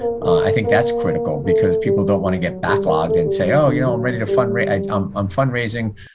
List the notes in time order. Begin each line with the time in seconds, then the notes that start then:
0.00 A#3
0.22 A3
0.63 A#3
1.44 A3
1.84 G3
2.23 F#3
2.67 G3
2.85 A#3
3.07 A3
3.25 G3
3.45 F#3
3.65 D3
3.85 F#3
4.26 G3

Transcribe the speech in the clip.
Uh, i think that's critical because people don't want to get backlogged and say oh you know i'm ready to fundraise I'm, I'm fundraising